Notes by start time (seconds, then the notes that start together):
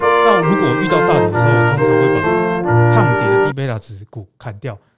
0.00 A#3 F4 A#4 D5
0.42 D#3 G4 C5
0.88 F3 F4 A4
1.12 D#4
1.31 A#2 D4 F4 A#4
1.77 D#3 A#3 G4 C5
2.21 F3 A3 F4
2.63 A#2 D4 A#4
3.09 G3 G4